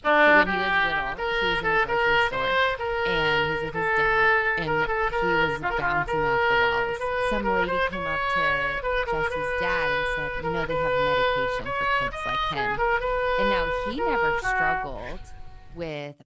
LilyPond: \new Staff \with { instrumentName = "oboe" } { \time 4/4 \tempo 4 = 129 d'4 g'4. ais'4 a'8 | ais'4 c''4 ais'2 | a'2 ais'8 a'8 ais'4 | f'16 ais'16 f'8 ais'2 b'4 |
ais'8 c''8 cis''2 b'8 ais'8 | b'2~ b'8 ais'8 b'4~ | b'4 cis''4 dis''4 gis'8 ais'8 | b'2 ais'4 fis'4 | }